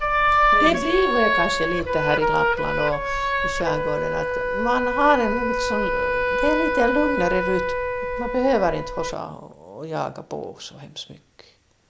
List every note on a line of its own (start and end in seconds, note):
0.00 0.73 D5
0.73 1.82 C#5
1.85 2.20 B4
2.20 2.56 A#4
2.56 2.91 B4
2.91 3.64 C#5
3.64 9.12 B4